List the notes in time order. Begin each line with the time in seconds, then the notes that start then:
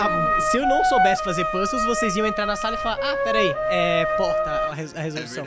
0.00 D#5
0.60 F#5
1.16 D#5
2.95 C#5
3.53 D#5